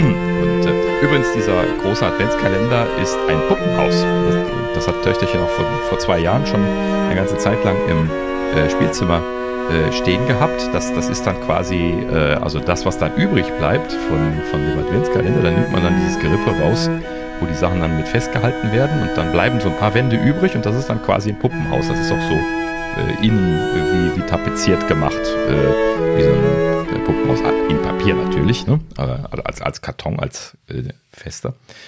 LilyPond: <<
  \new Staff \with { instrumentName = "violin" } { \time 4/4 \tempo 4 = 67 c''2 d''4 dis''4~ | dis''4 d''2 dis''4 | b'4 cis''4 dis''2~ | dis''2 fis''2~ |
fis''4 gis''2 fis''4~ | fis''1 | gis''2 fis''4 e''4 | d''8 cis''8 b'8 cis''8 a'2 | }
  \new Staff \with { instrumentName = "violin" } { \time 4/4 a'2 ais'2 | a'4 ais'2. | gis'4 fis'2.~ | fis'2 b'2~ |
b'1~ | b'1~ | b'1~ | b'8 a'8 gis'4 e'4 fis'4 | }
  \new Staff \with { instrumentName = "viola" } { \time 4/4 f'2. g'4 | f'2. dis'4~ | dis'4 cis'4 b2~ | b2 dis'4. e'8 |
fis'4. e'4. dis'4~ | dis'1 | e'2 fis'4 e'4~ | e'2 cis'2 | }
  \new Staff \with { instrumentName = "cello" } { \time 4/4 f4 f'8 dis'8 d'4 c'4 | f4 ais2 g4 | gis4 ais4 b2 | b,2~ b,8 b4 cis'8 |
dis'8 b8 e8 fis8 gis8 e8 b4~ | b1 | e4 e'4 dis'4 gis4 | a4 e4 a4 fis4 | }
>>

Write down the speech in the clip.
Und äh, übrigens, dieser große Adventskalender ist ein Puppenhaus. Das, das hat Töchterchen auch von, vor zwei Jahren schon eine ganze Zeit lang im äh, Spielzimmer äh, stehen gehabt. Das, das ist dann quasi, äh, also das, was dann übrig bleibt von, von dem Adventskalender, dann nimmt man dann dieses Gerippe raus, wo die Sachen dann mit festgehalten werden und dann bleiben so ein paar Wände übrig und das ist dann quasi ein Puppenhaus. Das ist auch so äh, innen wie, wie tapeziert gemacht, äh, wie so ein äh, Puppenhaus in Papier natürlich, ne? also als, als Karton, als äh, fester